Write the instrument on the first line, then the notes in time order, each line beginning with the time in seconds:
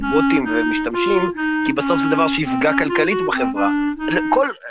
clarinet
0.01 C#4
0.43 D#4
0.91 F4
1.34 D#4
1.74 C#4
2.42 C4
2.63 C#4
2.86 F4
3.07 F#4
3.31 C4
3.53 D4
3.96 D#4